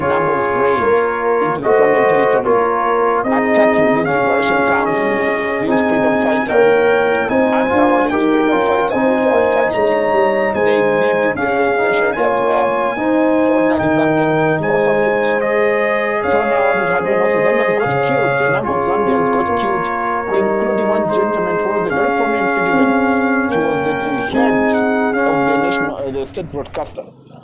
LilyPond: <<
  \new Staff \with { instrumentName = "trumpet" } { \time 4/4 \tempo 4 = 74 cis''2 dis''4 cis''4 | dis''4 f''4 dis''4 gis''4 | g''4 gis''4 g''4 gis''4 | ais''4 gis''4 f''4 gis''4~ |
gis''4 g''4 gis''4 dis''4 | f''4 dis''4 f''4 cis''4~ | cis''2 c''4 f''4~ | f''4 g''4 gis''8 fis''8 f''4 | }
  \new Staff \with { instrumentName = "horn" } { \time 4/4 gis'4 ais'4 c''4 ais'4 | gis'1 | cis''4 c''4 ais'4 c''4 | cis''4 c''4 gis'4 cis''4 |
c''4 ais'4 c''2 | cis''4 c''4 cis''4 gis'4 | ais'2 gis'2~ | gis'4 ais'4 gis'2 | }
  \new Staff \with { instrumentName = "trombone" } { \time 4/4 f'2 fis'4 f'4 | dis'4 cis'2 dis'4 | ais'4 dis'8 f'8 g'8 f'8 dis'4~ | dis'2 cis'8 dis'8 f'4 |
dis'2. gis'4~ | gis'2. f'4~ | f'4 dis'2 cis'4~ | cis'2 dis'4 cis'4 | }
  \new Staff \with { instrumentName = "tuba" } { \time 4/4 cis'4 ais4 a4 ais4 | c'4 cis'2 c'4 | ais4 c'8 d'8 dis'8 cis'8 c'8 ais8 | gis8 g8 gis4 cis'4 ais4 |
dis'4 dis4 gis2 | cis'4 gis4 cis4 cis'8 c'8 | ais4 g4 gis4 cis'4 | c'4 ais4 c'4 cis'4 | }
>>